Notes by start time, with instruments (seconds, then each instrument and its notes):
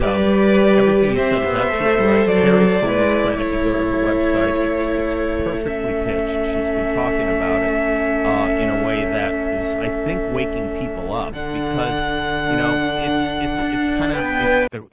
0.00 cello G3, viola G4, violin B4 D5
1.14 cello C4, violin C5 E5
1.44 cello B3
1.70 cello A3, viola A4
1.98 cello G3
2.25 cello F#3, violin D5
2.80 cello G#3, viola E4, violin B4
3.36 cello A3, violin A4 C#5
5.65 viola C#4, violin E5
11.31 cello D3, viola D4, violin F#5
13.61 cello D4
14.12 violin B4 G5
14.18 cello B3